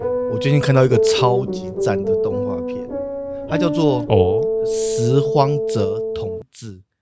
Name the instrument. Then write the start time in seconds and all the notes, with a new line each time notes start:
tuba
0.00 B3
0.89 A3
1.17 G3
1.46 F#3
1.76 G3
2.04 A3
2.30 B3
2.90 C#4
3.49 D4
4.08 A3